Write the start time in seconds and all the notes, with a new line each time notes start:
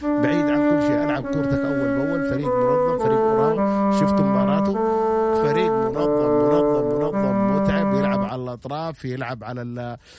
0.00 D4
1.22 C#4
2.42 B3
2.98 A3
3.55 G3
4.72 A3
5.93 D3
7.11 G3